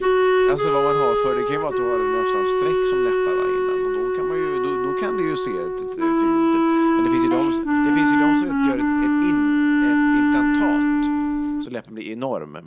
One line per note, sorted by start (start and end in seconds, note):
0.00 0.55 F#4
0.55 1.66 G#4
1.68 5.97 F#4
5.97 7.64 E4
7.64 8.46 D4
8.46 8.73 C#4
8.76 11.66 D4